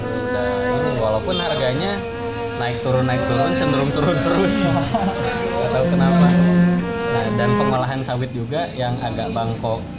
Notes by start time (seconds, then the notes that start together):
0.00 B3
0.98 A#3
2.92 C4
3.91 C#4
4.88 A#3
5.83 F3
6.79 A#3
7.24 G#3